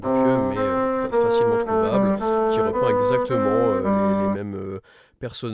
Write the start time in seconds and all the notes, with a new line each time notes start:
0.02 C3
0.55 C4
1.11 A#3
1.66 A3
1.90 G3
2.19 A3
2.72 B3
3.29 C4
3.82 G3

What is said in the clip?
Dupieux, mais euh, facilement trouvable, qui reprend exactement les, les, mêmes